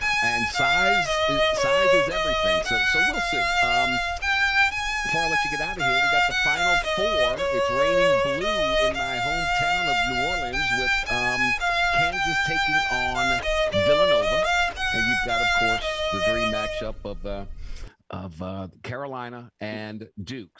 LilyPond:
\new Staff \with { instrumentName = "violin" } { \time 4/4 \tempo 4 = 114 gis''4 f''4 dis''4 cis''4 | dis''4 fis''4 f''2 | g''4 gis''2 f''4 | fis''8 f''8 dis''4 cis''2 |
dis''4 f''2. | g''4 gis''4 f''4 g''4~ | g''4 f''8 dis''8 d''4 dis''8 f''8 | fis''4 f''4 dis''2 | }